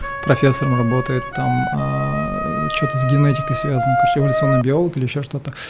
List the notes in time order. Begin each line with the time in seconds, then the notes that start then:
0.01 C#5
1.32 F#5
1.75 D#5
3.73 F5
4.18 D#5